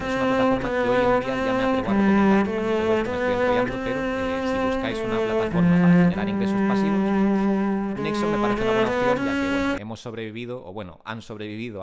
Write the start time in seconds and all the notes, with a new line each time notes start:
0.00 C4
0.62 B3
1.22 C4
1.86 G3
2.45 A3
3.05 B3
3.68 C4
4.90 A3
5.52 F3
6.12 G3
7.96 G#3
8.57 A3
8.87 B3
9.16 C#4